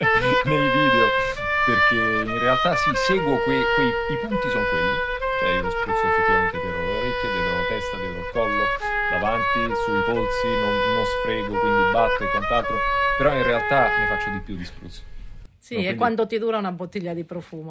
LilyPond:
\new Staff \with { instrumentName = "oboe" } { \time 4/4 \tempo 4 = 133 a'8 b'8 c''2 d''4~ | d''4 dis''4 d''8 c''8 ais'4~ | ais'4. b'2 c''8~ | c''8 ais'8 a'4. b'4.~ |
b'2~ b'8 cis''4 gis'8~ | gis'8 cis''4 ais'4 b'4.~ | b'4. ais'4 b'8 cis''8 dis''8 | cis''4. c''8 gis'2 | }